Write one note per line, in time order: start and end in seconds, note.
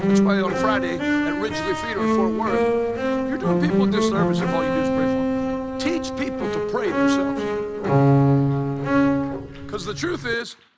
0.00 0.49 G3
0.52 0.99 C4
0.99 1.48 D4
1.50 1.97 D#4
1.97 2.46 A3
2.48 2.96 A#3
2.96 3.43 C4
3.43 3.68 F3
3.68 3.91 G3
3.91 4.16 A3
4.17 4.41 F3
4.44 6.40 C4
6.40 6.89 G#3
6.90 7.37 C#4
7.37 7.86 G#3
7.88 8.84 C#3
8.84 9.33 C#4